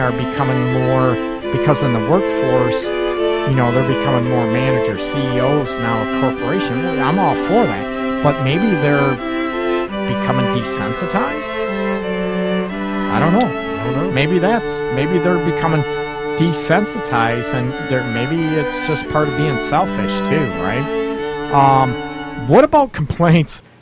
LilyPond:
<<
  \new Staff \with { instrumentName = "violin" } { \time 4/4 \tempo 4 = 85 e''2 d''4 c''4 | d''4 e''8 d''8 c''4 d''4 | e''4 g''4. f''8 e''4 | g''4 e''4 d''4 e''4~ |
e''4 d''4 e''2 | fis''1~ | fis''8 e''8 fis''4 g''4 fis''4 | e''2 fis''2 | }
  \new Staff \with { instrumentName = "violin" } { \time 4/4 a'2 b'4 a'4 | gis'8 a'8 b'4 a'4 g'4~ | g'1~ | g'4. a'8 b'4 c''4~ |
c''2 b'4 a'4~ | a'1~ | a'2 b'4 fis'4 | b'4 a'2. | }
  \new Staff \with { instrumentName = "viola" } { \time 4/4 c'8 d'8 e'4 f'8 e'4. | f'4 e'2 d'4 | c'4 d'8 c'8 d'4 c'4 | d'4 e'8 f'8 g'2 |
a'2 d'4 cis'4 | d'1~ | d'1~ | d'4 cis'4 d'4 cis'4 | }
  \new Staff \with { instrumentName = "cello" } { \time 4/4 a8 b8 c'4 gis4 a8 c'8 | b8 a8 gis4 a4 b4 | c'4 b2 c'4 | b4 c'4 g4 c'8 b8 |
a8 g8 fis4 g4 a4 | d1 | d'4 cis'4 b4 a4 | g4 a4 d2 | }
>>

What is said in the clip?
are becoming more because in the workforce you know they're becoming more managers ceos now a corporation i'm all for that but maybe they're becoming desensitized? I don't know. I don't know. maybe that's maybe they're becoming desensitized and they're maybe it's just part of being selfish too right? Um, what about complaints